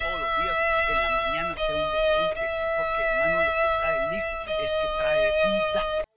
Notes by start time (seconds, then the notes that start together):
0.00 E5
1.57 D#5
2.35 E5
4.47 D#5